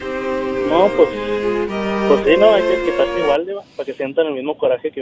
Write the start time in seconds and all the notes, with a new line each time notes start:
0.00 C4 D#4 G4 C5
0.57 A#3
1.11 G#3 G#4
1.41 F4
1.67 G3 G4 A#4 D#5
2.23 A3 F4 C5
2.80 A#3 C#5
3.12 A#4